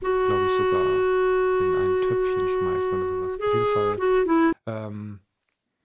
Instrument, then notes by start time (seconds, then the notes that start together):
clarinet
0.02 F#4
3.39 G#4
3.97 F#4
4.25 E4